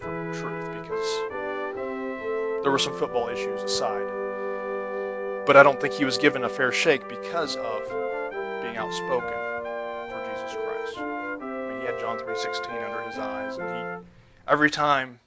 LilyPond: <<
  \new Staff \with { instrumentName = "trumpet" } { \time 4/4 \tempo 4 = 137 b'2 c''4 d''4 | e''2 d''2~ | d''1~ | d''1~ |
d''4 e''4 f''4 g''4 | a''4 f''4 g''2~ | g''4 f''4 e''2 | f''4 g''2 f''4 | }
  \new Staff \with { instrumentName = "horn" } { \time 4/4 gis'2 a'4 g'4~ | g'4 a'2 g'4~ | g'1~ | g'1 |
b'4 c''2 ais'4 | a'4 d''2 c''4 | ais'4 a'8 b'8 c''2~ | c''4 d''4 c''2 | }
  \new Staff \with { instrumentName = "trombone" } { \time 4/4 e'2. d'4 | c'2. b4~ | b1~ | b1 |
g'2 c'8 d'8 e'4 | f'2. e'4~ | e'4 f'4 g'2 | f'2 e'4 a'4 | }
  \new Staff \with { instrumentName = "tuba" } { \time 4/4 e2 a4 b4 | c'4 a4 f4 g4~ | g1~ | g1~ |
g4 c'8 ais8 a4 g4 | f4 ais2. | a4 d'4 c'4 ais4 | a4 ais4 c'4 f4 | }
>>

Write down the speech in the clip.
for truth, because there were some football issues aside. But I don't think he was given a fair shake because of being outspoken for Jesus Christ. I mean, he had John 3:16 under his eyes, and he every time